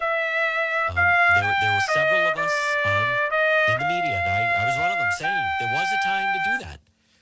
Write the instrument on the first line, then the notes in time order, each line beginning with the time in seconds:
trumpet
0.00 E5
0.95 F5
1.41 G5
1.88 D#5
2.36 D5
3.30 D#5
3.78 F5
5.22 G5